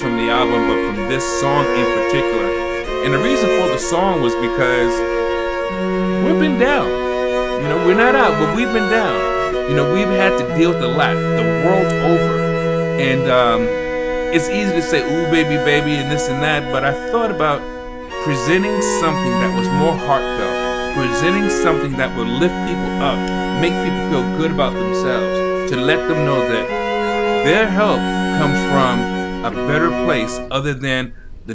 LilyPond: <<
  \new Staff \with { instrumentName = "violin" } { \time 4/4 \tempo 4 = 63 ais'4 cis''2 dis''4 | cis''2. dis''4 | e''4 fis''8 e''8 dis''4 e''4~ | e''2 fis''2~ |
fis''2. ais''4~ | ais''4 gis''2 fis''4~ | fis''2 cis''4 dis''4 | f''4 fis''2 dis''4 | }
  \new Staff \with { instrumentName = "violin" } { \time 4/4 f'4 ais'2 c''4 | ais'2. b'4~ | b'4 cis''4 b'2~ | b'1~ |
b'2. cis''8 b'8 | cis''8 ais'8 dis''4 cis''8 gis'8 ais'4~ | ais'2. b'4~ | b'4 ais'2 fis'4 | }
  \new Staff \with { instrumentName = "viola" } { \time 4/4 cis'4 f'2 fis'4 | f'2 fis'2 | gis'4 fis'2 gis'4~ | gis'2 dis'2~ |
dis'2. fis'4~ | fis'2 f'4 cis'4~ | cis'2 fis'2 | gis'4 cis'2 b4 | }
  \new Staff \with { instrumentName = "cello" } { \time 4/4 ais4. b8 ais4 a4 | ais2 fis4 b4 | ais8 gis8 ais4 b4 e4~ | e2 b2~ |
b2. ais8 gis8 | fis4 b4 cis'4 fis4~ | fis2. b4 | gis4 fis2 b,4 | }
>>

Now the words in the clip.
from the album, but from this song in particular. And the reason for the song was because we've been down. You know, we're not out, but we've been down. You know, we've had to deal with a lot the world over. And um, it's easy to say, ooh, baby, baby, and this and that. But I thought about presenting something that was more heartfelt, presenting something that would lift people up, make people feel good about themselves, to let them know that their help comes from a better place other than the